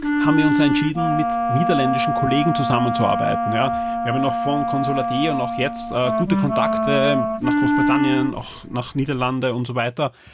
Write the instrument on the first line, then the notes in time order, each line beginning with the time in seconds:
clarinet
0.00 D4
0.93 A#3
6.01 A3
6.25 G3
6.47 A3
7.41 D4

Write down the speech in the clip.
haben wir uns entschieden, mit niederländischen Kollegen zusammenzuarbeiten, ja. Wir haben ja noch von Consolade und auch jetzt äh, gute Kontakte nach Großbritannien, auch nach Niederlande und so weiter